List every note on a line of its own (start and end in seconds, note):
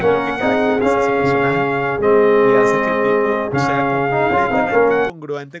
0.00 0.41 A#3
0.00 0.40 C#4
0.00 0.40 A#4
0.00 0.80 F#5
0.40 0.81 C4
0.40 0.80 D#4
0.40 4.71 G#4
0.80 2.00 C#4
0.80 1.22 C#4
0.80 2.00 F5
1.22 1.98 C#3
1.98 3.48 G#3
1.98 3.50 C4
1.98 3.51 D#5
3.51 4.29 C#3
3.51 4.11 C#4
3.51 4.90 F5
4.11 4.31 D#4
4.29 4.49 C#4
4.29 4.51 F4
4.50 4.70 C4
4.50 4.70 D#4
4.70 5.10 A#3
4.70 5.10 C#4
4.70 5.10 A#4
4.90 5.10 F#5